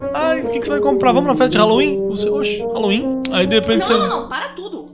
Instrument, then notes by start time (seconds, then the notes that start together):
tuba
0.00 C#4
0.21 C4
0.43 A#3
0.66 G#3
0.87 G3
1.07 F3
1.29 D#3
1.50 F3
1.73 G3
2.16 G#3
2.59 A#3
3.01 C4
3.44 C#4
3.86 A#3